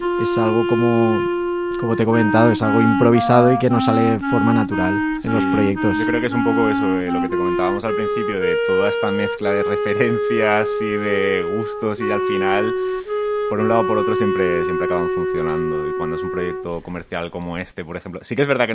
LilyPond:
\new Staff \with { instrumentName = "clarinet" } { \time 4/4 \tempo 4 = 115 f'1 | dis'4 cis'4 ais4 c'4 | cis'4 dis'4 cis'4 dis'4 | cis'4. c'8 f'4 gis'4 |
ais'2 gis'2~ | gis'2. fis'4~ | fis'4 gis'4 fis'2~ | fis'1 | }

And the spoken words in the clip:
es algo como, como te he comentado, es algo improvisado y que nos sale de forma natural en los proyectos. Yo creo que es un poco eso, de lo que te comentábamos al principio, de toda esta mezcla de referencias y de gustos y al final por un lado o por otro siempre, siempre acaban funcionando. Y cuando es un proyecto comercial como este, por ejemplo, sí que es verdad que